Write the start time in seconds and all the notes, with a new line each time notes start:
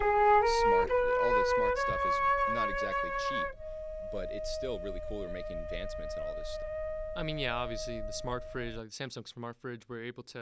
0.00 G#4
0.41 A#4
0.88 B4
1.75 C#5
3.51 D#5